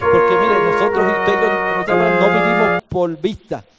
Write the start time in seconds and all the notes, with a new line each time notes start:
0.00 A#3 F4 A#4 C#5
0.48 G#3
0.92 F#3 F#4 D#5
1.87 F3 G#4 C5 F5
2.33 D5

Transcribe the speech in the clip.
Porque mire, nosotros y usted y yo, como dice la palabra, no vivimos por vista,